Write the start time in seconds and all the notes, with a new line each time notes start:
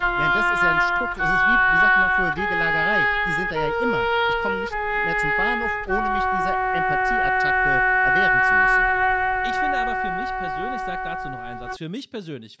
0.00 F4
1.18 F#4
2.36 G#4
3.54 A#4
4.71 G#4
5.87 F#4